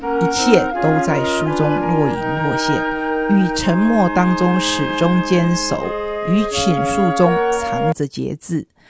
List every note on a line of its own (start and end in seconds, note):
0.00 0.35 A#3
0.00 0.35 C#4
0.00 0.73 A#4
0.00 0.70 F#5
0.35 0.72 C4
0.35 0.71 D#4
0.70 1.46 C#4
0.70 2.16 F4
0.70 1.07 G#4
0.70 1.06 F5
1.07 1.43 A#4
1.07 1.45 D#5
1.45 2.18 D4
1.45 1.81 B4
1.45 2.15 G#5
1.81 3.61 A#4
2.15 5.77 D#4
2.15 2.90 D#4
2.15 3.59 G5
2.90 3.62 D#3
3.62 6.50 G#3
3.62 6.50 C5
3.62 5.79 G#5
5.79 7.22 G#4
5.79 6.51 D#5
6.50 7.21 C#4
6.50 7.92 C#5
6.50 7.22 F5
7.21 7.92 A#3
7.21 7.92 A#4
7.21 7.58 F#5
7.58 7.92 F5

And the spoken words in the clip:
一切都在书中若隐若现，与沉默当中始终坚守，与倾诉中藏着节制。